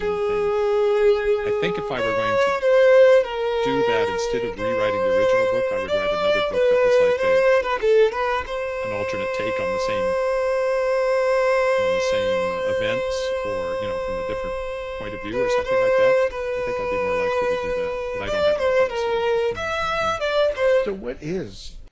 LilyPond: \new Staff \with { instrumentName = "violin" } { \time 4/4 \tempo 4 = 92 gis'2. cis''4 | c''4 ais'2 c''4~ | c''4 d''4 b'4 c''8. b'16 | a'8 b'8 c''2.~ |
c''1~ | c''2.~ c''8 b'8 | c''4 b'2. | d''8 c''8 ais'4 e''4 d''8 c''8 | }